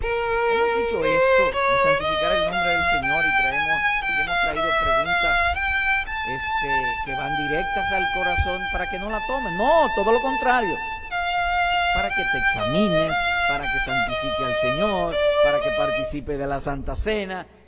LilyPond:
\new Staff \with { instrumentName = "violin" } { \time 4/4 \tempo 4 = 119 ais'2 c''4 cis''4 | dis''4 f''4 g''4 gis''4 | g''8 f''8 e''4 f''4 g''4 | a''2 g''2~ |
g''2 a''2~ | a''2 f''2 | g''4 dis''4 f''4 g''8 f''8 | dis''2 d''4 dis''4 | }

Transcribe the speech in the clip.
hemos dicho esto de santificar el nombre del Señor y traemos y hemos traído preguntas este, que van directas al corazón para que no la tomen. No, todo lo contrario. Para que te examines, para que santifique al Señor, para que participe de la Santa Cena